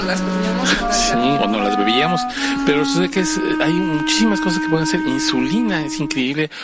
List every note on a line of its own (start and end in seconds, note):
0.00 0.78 F#3
0.79 1.55 A#3
1.55 2.33 B3
2.34 3.11 C#4
3.11 6.23 D#4